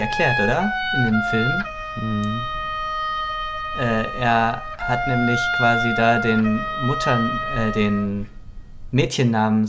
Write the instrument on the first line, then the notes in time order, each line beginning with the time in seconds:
oboe
0.00 G#5
0.59 F#5
1.12 F5
1.64 D#5
4.79 F5
6.43 D#5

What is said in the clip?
erklärt, oder? In den Filmen. Hm. Äh, er hat nämlich quasi da den Muttern, äh, den Mädchennamen